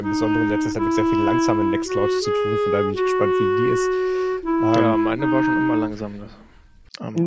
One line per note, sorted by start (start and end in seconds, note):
0.00 0.73 D#4
0.75 1.85 E4
1.85 2.21 F#4
2.21 2.93 G#4
2.93 4.39 F#4
4.42 5.16 E4
5.16 5.89 D#4